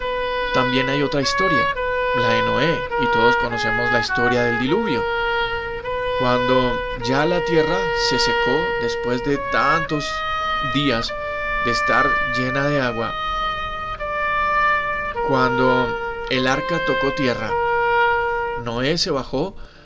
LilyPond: \new Staff \with { instrumentName = "oboe" } { \time 4/4 \tempo 4 = 103 b'2 cis''4 b'4~ | b'4 ais'4 gis'4 fis'8 gis'8 | ais'2 b'2 | ais'1 |
cis''4 dis''2 d''4~ | d''2 dis''2 | d''2 ais'2 | c''2 ais'2 | }